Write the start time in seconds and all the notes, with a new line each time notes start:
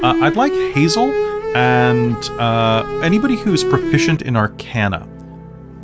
0.00 E4
0.37 F#4
0.73 G#4
1.40 A4
2.10 G#4
3.48 F#4
3.82 E4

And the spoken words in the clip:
Uh, I'd like Hazeal and uh, anybody who's proficient in Arcana